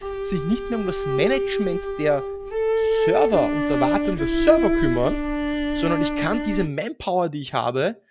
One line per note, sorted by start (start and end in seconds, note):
0.01 2.51 G4
2.51 3.33 A4
3.33 4.16 D4
4.17 5.01 E4
5.01 6.67 D4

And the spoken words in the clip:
sich nicht mehr um das Management der Server und der Wartung der Server kümmern, sondern ich kann diese Manpower, die ich habe,